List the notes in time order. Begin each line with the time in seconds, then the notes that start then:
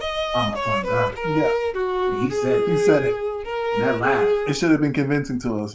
0.00 D#5
0.55 C#5
0.84 B4
1.16 A#4
1.74 F#4
2.29 G#4
3.44 A#4
4.01 G#4